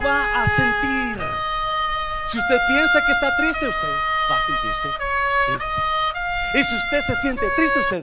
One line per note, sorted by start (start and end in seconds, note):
0.00 1.18 G#4
1.18 2.36 D#5
2.36 3.53 F5
3.53 4.99 D#5
4.99 5.57 C#5
5.59 6.13 D#5
6.13 7.31 F5
7.36 7.94 C#5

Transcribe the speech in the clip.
va a sentir. Si usted piensa que está triste, usted va a sentirse triste. Y si usted se siente triste, usted